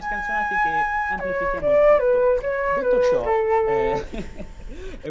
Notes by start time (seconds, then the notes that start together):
0.00 G#5
1.19 C#5
1.61 D5
1.99 B4
2.41 C#5
2.81 B4
3.24 A4